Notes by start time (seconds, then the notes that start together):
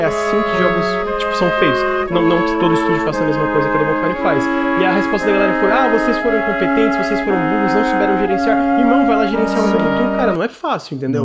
0.00 G#3 G#4 C#5 E5
0.52 F#3
1.03 G#3 C5 D#5
1.57 F#4
2.06 A3 E4 C#5
2.57 A4
3.11 G#3 D#4 G#4 C5
4.12 C#4 E4 C#5
5.17 C4 D#4 D#5
6.21 C#4 E5
7.25 C4 D#4 F#5
8.27 C#4 F5
9.31 G3 A#4 D#5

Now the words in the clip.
É assim que jogos, tipo, são feitos. Não, não que todo estúdio faça a mesma coisa que a Double Fine faz. E a resposta da galera foi: ah, vocês foram incompetentes, vocês foram burros, não souberam gerenciar. Irmão, vai lá gerenciar um Sim. jogo tu, cara. Não é fácil, entendeu?